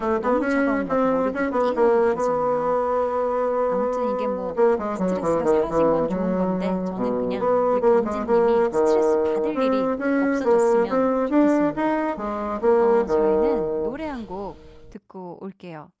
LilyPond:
\new Staff \with { instrumentName = "bassoon" } { \time 4/4 \tempo 4 = 138 a8 b8 cis'4 c'4 cis'8 b8 | ais4 b2.~ | b2~ b8 ais8 gis8 fis8 | e8 dis8 e4 fis2 |
b,4 b4 ais8 gis8 ais4 | dis2 c'4 cis'4 | ais4 c'4 d'4 dis'4 | gis4 ais4 dis2 | }